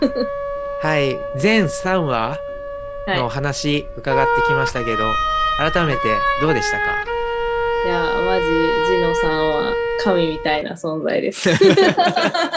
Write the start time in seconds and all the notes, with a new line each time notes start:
0.00 C#5
4.09 A#4
4.74 D#5
5.90 C#5
6.47 G#4
7.06 A#4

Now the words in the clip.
はい、全3話 のは話伺ってきましたけど、改めてどうでしたか？い。いや、マジ、ジノさんは神みたいな存在です。